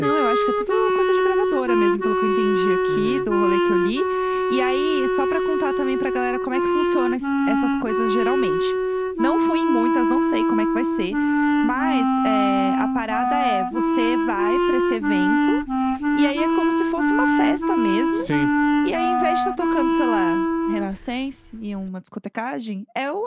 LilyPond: \new Staff \with { instrumentName = "clarinet" } { \time 4/4 \tempo 4 = 92 gis'4 fis'4. f'8 fis'4~ | fis'4 f'4 fis'2~ | fis'2 f'4 cis'4 | fis'2 e'2~ |
e'4 d'4 c'2 | b4 e'4 f'4 d'4 | c'8 d'8 e'4 d'4 e'4 | d'4 b4 e'2 | }